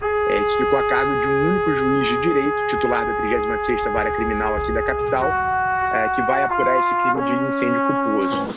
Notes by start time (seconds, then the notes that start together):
0.01 G#4
5.20 F#4
6.50 F4
7.18 C#4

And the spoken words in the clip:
É, isso ficou a cargo de um único juiz de direito, titular da 36ª Vara Criminal aqui da capital, é, que vai apurar esse crime de incêndio culposo.